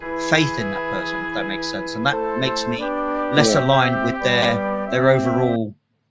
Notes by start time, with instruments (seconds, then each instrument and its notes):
0.00 bassoon E3, clarinet E4, oboe G#4, flute B4
2.09 bassoon A3, oboe A4, flute C5
2.76 bassoon B3, clarinet D4, oboe G4, flute D5
3.47 bassoon C4, clarinet C4, flute E5
4.18 clarinet G3, bassoon B3, flute D5
4.86 bassoon C4, clarinet C4, flute E5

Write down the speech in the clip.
faith in that person, if that makes sense. And that makes me less Yeah. aligned with their their overall